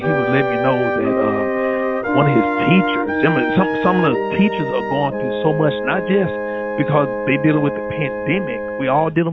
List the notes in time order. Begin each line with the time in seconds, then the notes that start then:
0.00 B3 G4 D5 G5
1.00 C4 C5 D#5
2.02 D4 F4 A#4 F5
3.07 D#4 G5
3.57 G#5
4.09 G3 A#5
5.08 G#3 C5 G#5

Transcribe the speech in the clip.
he was letting me know that um, one of his teachers, some some of the teachers are going through so much, not just because they're dealing with the pandemic. We all dealing